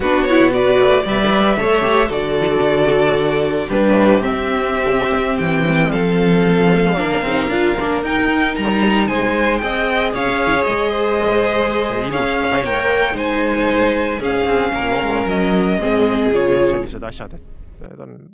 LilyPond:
<<
  \new Staff \with { instrumentName = "violin" } { \time 4/4 \tempo 4 = 114 b'8 cis''8 d''4 e''2 | d''2. b'4 | e''2~ e''16 g''4 f''8.~ | f''2.~ f''16 g''8.~ |
g''16 ais''4 gis''4 g''4 f''8.~ | f''16 dis''2~ dis''8. f''4 | g''4 gis''2 f''4~ | f''4 dis''2 cis''4 | }
  \new Staff \with { instrumentName = "violin" } { \time 4/4 fis'4 b'4 d''4 cis''4 | a'2. g'4~ | g'2.~ g'16 a'8.~ | a'4~ a'16 ais'2~ ais'8.~ |
ais'4~ ais'16 c''4 dis''4 cis''8.~ | cis''8. c''2~ c''16 cis''4~ | cis''4 c''2 gis'4 | ais'2 gis'2 | }
  \new Staff \with { instrumentName = "viola" } { \time 4/4 d'8 e'8 fis'4 b'4 a'8 g'8 | fis'2. d'4 | c'1~ | c'4~ c'16 d'8 dis'8 f'8 d'8 dis'8.~ |
dis'2~ dis'16 gis'4.~ gis'16~ | gis'1 | ais'4 dis'2 cis'4~ | cis'2 c'4 f'4 | }
  \new Staff \with { instrumentName = "cello" } { \time 4/4 b4. a8 g4 a4 | d2. g4 | c'2~ c'16 e4 f8.~ | f4~ f16 ais8 c'8 d'8 ais8 dis'8.~ |
dis'16 g4 gis4 c'4 cis'8.~ | cis'16 gis2~ gis8. cis'4 | ais4 gis2 cis'8 c'8 | ais8 gis8 fis4 gis4 cis4 | }
>>